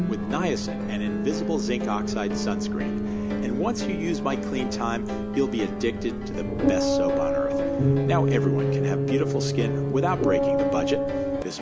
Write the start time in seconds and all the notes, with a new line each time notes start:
0.00 G#3
6.63 C#4
7.79 C#3
10.22 C#4